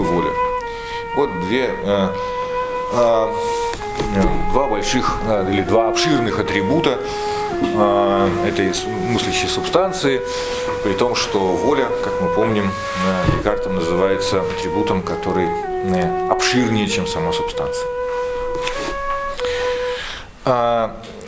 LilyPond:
\new Staff \with { instrumentName = "flute" } { \time 4/4 \tempo 4 = 96 b'4 ais'2 b'4~ | b'4 ais'4 gis'2~ | gis'8 fis'8 f'4 ais'4 gis'4 | f'2 fis'2 |
b'2 ais'4 b'4 | cis''4. b'4. ais'4 | gis'4 fis'4. gis'8 ais'4 | b'2 cis''4 b'4 | }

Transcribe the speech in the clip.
воля. Вот две, э, э, два больших или два обширных атрибута а, этой мыслящей субстанции, при том, что воля, как мы помним, Декартом называется атрибутом, который э, обширнее, чем сама субстанция. А,